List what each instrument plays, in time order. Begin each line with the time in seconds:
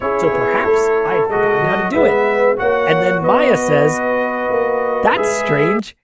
0.00 tuba C#4, trombone E4, horn G#4, trumpet C#5
0.31 tuba B3
0.63 tuba A3, horn A4
1.28 tuba G#3, trombone F#4, trumpet D#5
1.60 tuba F#3
1.91 tuba G#3, trombone B3, horn B4, trumpet E5
2.56 tuba A#3, trombone F#4, horn C#5, trumpet F#5
3.20 tuba B3, horn B4, trumpet D#5
4.50 tuba A#3
5.16 tuba G#3, trombone G#4, trumpet E5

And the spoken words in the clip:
so perhaps I had forgotten how to do it." And then Maya says, "That's strange.